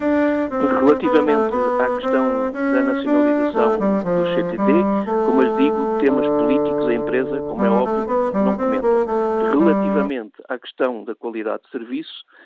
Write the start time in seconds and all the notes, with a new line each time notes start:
0.00 D4
0.50 C4
1.02 B3
1.26 A3
1.50 B3
2.02 C4
2.52 C#4
3.05 D4
3.53 A3
3.79 G3
4.03 F3
4.57 G3
5.05 A3
6.05 D3
7.57 G3
7.84 A3
8.06 B3
8.33 G3
8.57 C4
8.81 A#3
9.05 A3
9.58 G3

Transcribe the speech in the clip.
Relativamente à questão da nacionalização do CTT, como eu digo, temas políticos a empresa, como é óbvio, não comenta. Relativamente à questão da qualidade de serviço,